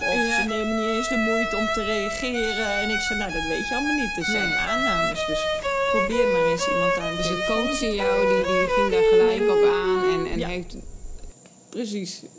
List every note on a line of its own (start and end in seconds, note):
0.00 0.47 G#5
0.48 2.33 E5
2.33 3.27 F#5
3.29 4.20 G#5
4.20 4.67 F#5
4.67 5.13 E5
5.14 5.61 D#5
5.62 6.09 C#5
6.11 6.58 B4
6.58 7.00 C#5
7.00 7.93 D#5
7.98 8.44 B4
8.44 8.67 C#5
8.67 8.90 B4
8.90 9.36 A4
9.38 9.83 G#4
9.83 10.30 F#4